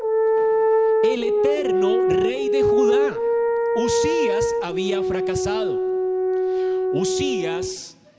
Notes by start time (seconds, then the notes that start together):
0.00 A4
1.19 G#4
1.55 F#4
2.34 G#4
3.10 A#4
4.68 F#4